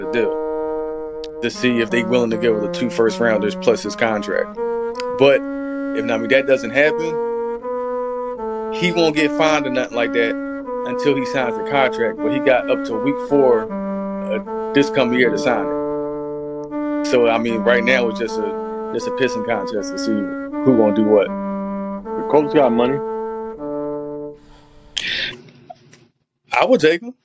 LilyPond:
\new Staff \with { instrumentName = "bassoon" } { \time 4/4 \tempo 4 = 79 dis2 gis8 fis8 f4 | fis4 gis4 ais8 b8 cis'4~ | cis'4 ais4 b4 a4 | d'4 cis'4 b4 a4 |
d'8 cis'8 b8 a8 g4 a4 | d2 d'4 g4 | a4 b4 cis'4 d'4 | g4 a2 d4 | }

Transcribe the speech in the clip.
a deal to see if they willing to give the two first rounders plus his contract. But if not, I mean that doesn't happen, he won't get fined or nothing like that until he signs the contract. But he got up to week four uh, this coming year to sign it. So I mean, right now it's just a just a pissing contest to see who gonna do what. The Colts got money. I would take him.